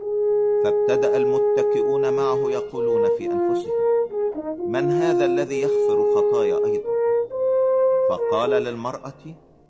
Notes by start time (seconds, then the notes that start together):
0.00 G#4
2.74 A#4
3.19 F4
3.64 A#4
4.10 G#4
4.35 D#4
4.58 F4
5.48 G#4
6.83 A#4
7.30 C5
8.17 A#4
8.43 G#4